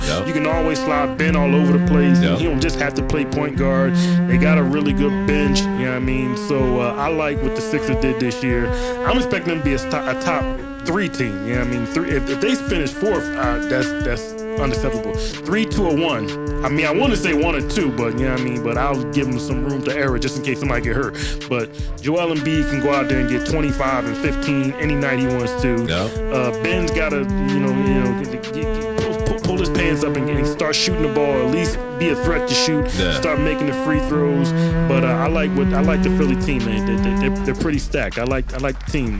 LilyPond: \new Staff \with { instrumentName = "cello" } { \time 4/4 \tempo 4 = 51 c'4 f4 c4 f4 | g4 gis4 a4 b4 | c'4 cis'2 d'4 | a4 d2.~ |
d2. d'4 | cis'4 b4 a4 g4 | a4 d4 a4 b4 | c'4 e4 fis4 g4 | }